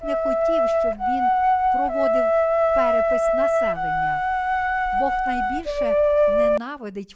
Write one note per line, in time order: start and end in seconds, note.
0.00 0.94 E5
0.96 1.88 F#5
1.88 3.74 E5
3.74 5.61 F#5
5.65 6.58 D5